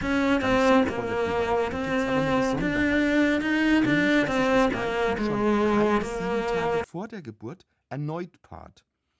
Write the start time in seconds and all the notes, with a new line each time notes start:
0.01 C#4
0.41 C4
0.88 A#3
1.71 C4
2.60 D4
3.41 D#4
3.85 D4
4.27 C4
4.73 A#3
5.17 G#3
6.01 A#3